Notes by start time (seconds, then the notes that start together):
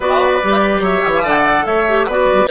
0.00 B3 F#4 B4 D5
0.43 G3 G4
0.80 F#3 C#5 E5
1.06 E3
1.23 D3 A4 D5 F#5
1.65 A3 C#5 E5
1.87 G4
2.06 B3 F#4 B4 D5